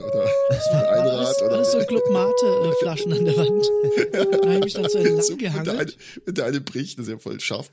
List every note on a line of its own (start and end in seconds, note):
0.00 0.57 C#5
0.57 1.16 D#5
1.18 1.87 C#5
1.87 2.91 B4
2.94 4.10 G#4
4.10 4.70 G4
4.74 5.33 G#4